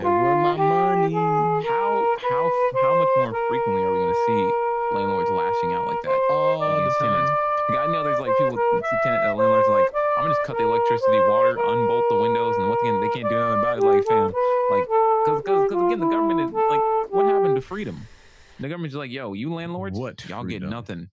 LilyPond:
\new Staff \with { instrumentName = "saxophone" } { \time 4/4 \tempo 4 = 109 f'4 g'4 gis'4 ais'4 | b'4 c''4 ais'2~ | ais'2. c''4 | d''2. c''8 ais'8 |
e''4 c''4 d''4 ais'4 | c''4 ais'2. | d''4 g'8 a'8 b'4 a'4 | g'8 f'8 e'4 a'4 g'4 | }